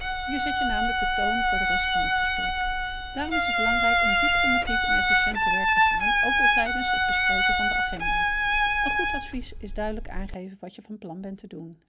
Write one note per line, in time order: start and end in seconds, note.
0.00 3.30 F#5
3.30 4.64 F5
4.66 5.33 F#5
5.35 6.00 A5
6.00 6.65 G#5
6.65 7.98 F#5
7.99 9.32 G#5